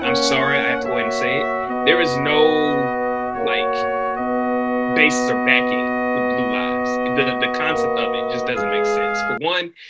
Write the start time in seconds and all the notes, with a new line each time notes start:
0.00 A#3 C#4 C#5 F#5
0.85 F#4 E5
1.67 B3 B4 D#5
3.34 A#3 C#5
4.16 B3 B4 D#5
7.72 A#3
8.55 G#3 G#4 F5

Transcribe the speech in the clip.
I'm sorry, I have to go ahead and say it. There is no like basis or backing with blue lives. The the concept of it just doesn't make sense. For one,